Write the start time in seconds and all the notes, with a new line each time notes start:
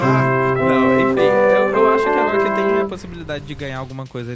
0.00 C3 E4 G4 C5
0.55 C4 E5
1.15 G3 B3 D5
1.73 A3 C4 C5
2.02 D4 F#4
2.30 G3 E4 G4